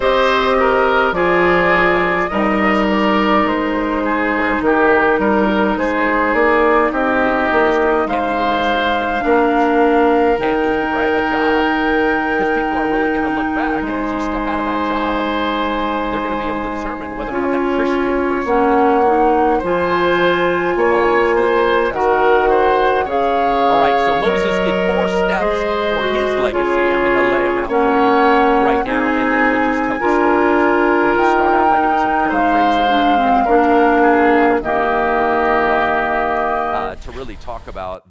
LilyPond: <<
  \new Staff \with { instrumentName = "flute" } { \time 4/4 \tempo 4 = 52 dis''4 d''4 dis''8 d''8 c''4 | ais'4 c''8 d''8 dis''4 f''4~ | f''4 g''2. | gis''1 |
fis''4 gis''2 fis''4 | f''4 dis''2 cis''4 | fis''4 gis''2 g''4 | f''2 dis''2 | }
  \new Staff \with { instrumentName = "oboe" } { \time 4/4 c''8 ais'8 gis'4 ais'4. gis'8 | g'8 ais'8 gis'4 g'4 c''4 | ais'1 | c''2. cis''4~ |
cis''4 c''4 cis''8 c''8 ais'8 c''8 | cis''4.~ cis''16 ais'16 c''4 gis'4 | cis''4 gis'4 ais'2 | c''4 ais'8 gis'8 g'2 | }
  \new Staff \with { instrumentName = "clarinet" } { \time 4/4 g'4 f'4 dis'2~ | dis'1 | d'4 dis'2.~ | dis'2. f'4 |
cis'8 dis'8 f'2 fis'4 | gis'4 ais'4 gis'8 fis'8 f'4 | cis'4 dis'4 f'4. dis'8~ | dis'8 d'16 c'16 d'4 ais2 | }
  \new Staff \with { instrumentName = "bassoon" } { \time 4/4 c'4 f4 g4 gis4 | dis8 g8 gis8 ais8 c'8 ais8 gis4 | ais4 dis2. | gis2. cis'4 |
ais4 f4 ais4 dis4 | cis4 fis4 gis4 cis4 | ais4 c'4 d'4 dis'4 | gis4 ais4 dis2 | }
>>